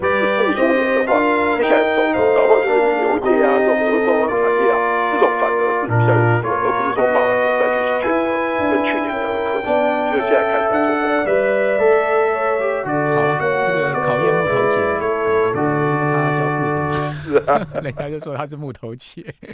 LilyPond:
<<
  \new Staff \with { instrumentName = "trumpet" } { \time 4/4 \tempo 4 = 112 d''4 dis''4 f''4 g''4 | f''2 dis''2 | d''2. ais'4 | cis''4 dis''2 gis''4~ |
gis''4 g''2. | fis''4 e''2. | d''4 fis''4 d''2 | cis''4 d''2. | }
  \new Staff \with { instrumentName = "horn" } { \time 4/4 b'4 c''4 ais'2 | c''4 ais'8 gis'8 g'4 a'4 | ais'2. f'4 | ais'4 b'2.~ |
b'4 ais'4 d''4 e''4~ | e''8 d''2~ d''8 cis''4 | a'4 cis''4 b'2 | a'1 | }
  \new Staff \with { instrumentName = "trombone" } { \time 4/4 g'2 f'4 dis'4~ | dis'4 d'4 dis'2 | f'2. d'4 | f'4 fis'2 e'4~ |
e'2 d'4 a'4~ | a'4 b'4 a'4. g'8 | fis'2. e'4~ | e'4 fis'2. | }
  \new Staff \with { instrumentName = "tuba" } { \time 4/4 g4 c'4 d'4 dis'4 | a4 ais4 c'2 | ais2. ais,4 | ais4 b2 e'4 |
d'4 cis'4 b4 cis'4 | d'4 g4 a2 | d4 ais4 b8 a8 gis4 | a4 d2. | }
>>